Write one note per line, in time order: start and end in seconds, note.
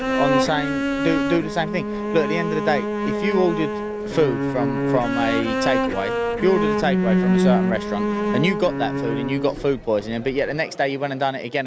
0.00 0.45 C4
0.49 1.40 C#4
1.40 4.11 G#3
4.11 5.02 C#3
5.02 5.44 C#4
5.44 5.89 C4
5.92 6.38 A#3
6.39 6.83 G#3
6.83 7.73 F#3
7.73 8.64 G#3
8.64 9.55 C#3